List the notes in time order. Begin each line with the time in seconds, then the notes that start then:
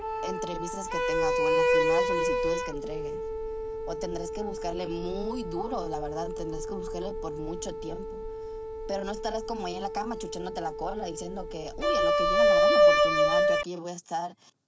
0.00 A4
0.90 B4
2.71 A4
11.81 D5